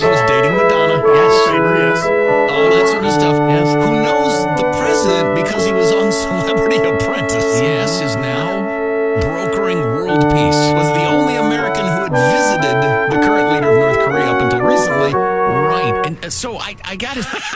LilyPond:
<<
  \new Staff \with { instrumentName = "trumpet" } { \time 4/4 \tempo 4 = 119 e''2 cis''4 b'4 | e''2 fis''2~ | fis''2 e''2~ | e''1~ |
e''1 | fis''1 | g''2 fis''4 e''4 | fis''4 d''4 cis''2 | }
  \new Staff \with { instrumentName = "horn" } { \time 4/4 cis''4 b'4 a'4 gis'4 | b'4 a'2.~ | a'4 b'2 a'4~ | a'1~ |
a'1~ | a'1 | b'4 a'2~ a'8 g'8 | fis'4. gis'8 ais'2 | }
  \new Staff \with { instrumentName = "trombone" } { \time 4/4 a'4 e'2.~ | e'8 d'8 cis'4 d'2~ | d'2. cis'4~ | cis'1~ |
cis'1 | d'2. e'4 | d'4 e'4 d'4 e'4 | cis'4 d'8 e'8 fis'2 | }
  \new Staff \with { instrumentName = "tuba" } { \time 4/4 a4 gis4 a4 e4 | gis4 a4 d2 | d'8 cis'8 b8 a8 g4 a4~ | a1~ |
a1 | d2 d'4 cis'4 | b4 cis'4 d'4 a4 | ais4 b4 fis2 | }
>>